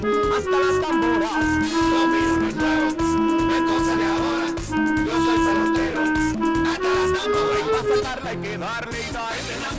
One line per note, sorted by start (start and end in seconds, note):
0.00 0.42 G#4
0.42 0.85 F#4
0.85 1.28 E4
1.30 1.69 D#4
1.69 2.52 E4
2.52 2.94 D#4
2.94 4.63 E4
4.68 5.09 D#4
5.09 5.91 E4
5.91 6.33 D#4
6.37 6.76 E4
6.76 7.18 F#4
7.21 7.63 G#4
7.64 7.81 A4
7.81 8.02 G#4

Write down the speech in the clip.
hasta las tamboras. Lo mío no es nuevo, no es cosa de ahora. Yo soy pelotero, hasta las tamboras. Hay para sacarla hay que darle y darle.